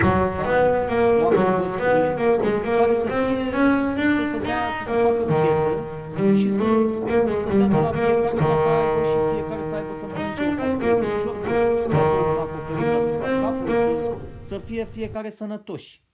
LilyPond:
\new Staff \with { instrumentName = "double bass" } { \time 4/4 \tempo 4 = 136 fis4 b4 ais4 fis4 | b4 ais8 gis8 ais4 c'4 | cis'4 d'4 dis'4 ais4 | dis2 g4 a4 |
ais8 gis8 g8 dis8 ais4 dis4~ | dis2. dis'8 d'8 | c'8 ais8 gis4 ais4 dis4~ | dis4 ais4 c'4 ais4 | }